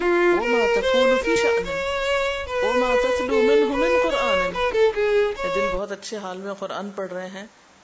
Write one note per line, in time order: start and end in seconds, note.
0.00 0.41 F4
0.41 0.81 A#4
0.81 1.22 C5
1.22 1.63 A#4
1.64 2.46 C#5
2.46 3.28 B4
3.29 3.70 A4
3.73 4.09 B4
4.09 4.50 C#5
4.53 4.72 B4
4.72 4.93 A4
4.94 5.35 G#4
5.35 5.76 C#5